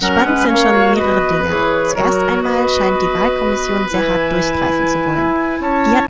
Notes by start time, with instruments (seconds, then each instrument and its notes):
0.00 bassoon F#3, clarinet C#4, oboe A#4, flute F#5
0.24 bassoon G#3, oboe B4
0.48 bassoon A#3, oboe C#5, flute F5
0.70 clarinet F#4
0.94 bassoon B3, oboe B4, flute D#5
1.46 bassoon E3, clarinet G#4, flute C#5
1.95 bassoon F#3, clarinet F#4, oboe A#4
2.42 bassoon B3, oboe B4, flute D#5
3.90 bassoon E3, clarinet E4, flute G#5
5.12 bassoon E4
5.60 bassoon C#4, oboe C#5, flute A5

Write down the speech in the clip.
spannend sind schon mehrere Dinge. Zuerst einmal scheint die Wahlkommission sehr hart durchgreifen zu wollen. Die hat